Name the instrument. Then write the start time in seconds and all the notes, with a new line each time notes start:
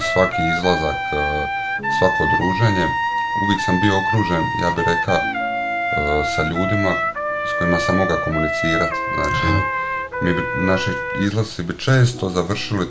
trumpet
0.00 E5
0.31 F5
0.62 G5
1.82 A5
2.41 A#5
3.58 A5
4.16 A#5
4.76 A5
5.08 G5
5.34 F5
6.54 E5
7.14 D5
8.31 E5
8.91 C5
10.12 B4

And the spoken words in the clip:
svaki izlazak e, svako druženje uvijek sam bio okružen ja bih rekao e, sa ljudima s kojima sam mogao komunicirati znači mi bi, naši izlazi bi često završili